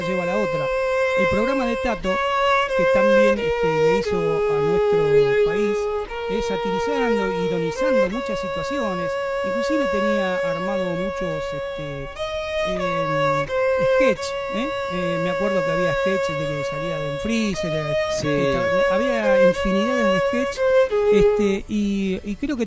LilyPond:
\new Staff \with { instrumentName = "violin" } { \time 4/4 \tempo 4 = 89 c''2. cis''4 | c''4 ais'4 gis'2~ | gis'4 ais'2~ ais'8 c''8 | cis''1~ |
cis''2 dis''4 cis''4 | c''4 cis''2.~ | cis''2 dis''4 cis''4~ | cis''8 c''8 cis''4. c''8 gis'4 | }